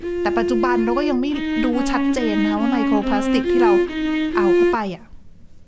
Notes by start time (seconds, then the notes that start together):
0.02 F4
1.33 D#4
1.73 C#4
2.17 D#4
2.57 C#4
3.02 C4
3.44 F4
3.88 D#4
4.32 F4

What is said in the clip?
แต่ปัจจุบันเราก็ยังไม่รู้ชัดเจนนะคะว่าไมโครพลาสติกที่เราเอาเข้าไปอะ